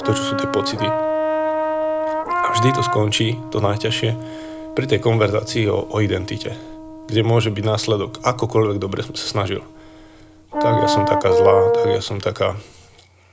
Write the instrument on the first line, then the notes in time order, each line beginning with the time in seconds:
trombone
0.00 C#4
0.76 D#4
2.28 F4
2.98 D#4
10.53 D4
11.24 A#3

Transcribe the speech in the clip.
to, čo sú tie pocity. A vždy to skončí, to najťažšie, pri tej konverzácii o, o identite, kde môže byť následok, akokoľvek dobre som sa snažil. Tak ja som taká zlá, tak ja som taká,